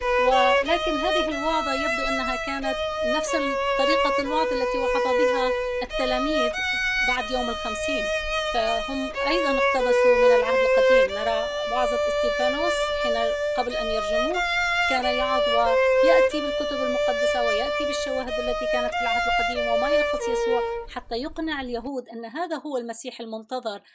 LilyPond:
\new Staff \with { instrumentName = "violin" } { \time 4/4 \tempo 4 = 92 b'8 cis''8 dis''4 e''2 | dis''4 cis''4. b'4.~ | b'4 dis''4 fis''4 dis''4~ | dis''2 cis''4 b'4 |
c''4 d''2.~ | d''4 dis''4 f''4 d''4 | c''4 d''2. | dis''4 f''4 d''4 ais'4 | }